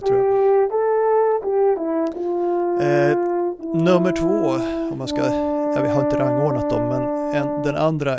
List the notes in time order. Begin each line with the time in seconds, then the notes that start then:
0.01 G4
0.70 A4
1.43 G4
1.77 E4
2.15 F4
3.59 E4
5.01 D4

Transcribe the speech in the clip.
tror jag. Eh, nummer två, om man ska, jag har inte rangordnat dem, men en, den andra